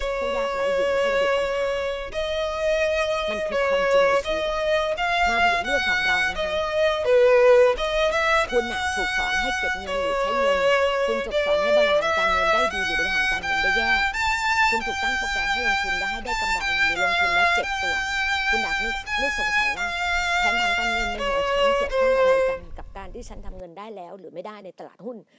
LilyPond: \new Staff \with { instrumentName = "violin" } { \time 4/4 \tempo 4 = 85 cis''2. dis''4~ | dis''4 cis''4 dis''4 f''4 | fis''4 dis''4 b'4 dis''8 e''8 | fis''2 cis''2 |
d''4 e''4 fis''4 g''4 | a''4 g''2 a''8 g''8 | f''4 g''2 gis''4 | f''2 cis''4 c''4 | }